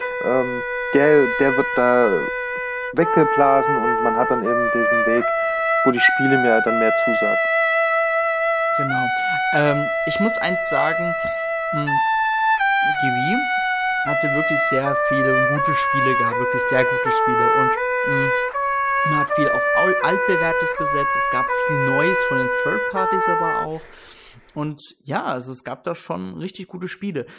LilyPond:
\new Staff \with { instrumentName = "trumpet" } { \time 4/4 \tempo 4 = 81 b'1 | a'2 d''4 e''4 | fis''4 e''2. | fis''4 e''2. |
a''4 g''8 fis''4. e''4 | d''4 cis''4 b'4 a'4 | b'4 cis''4 d''4 b'4 | cis''4 b'2 a'4 | }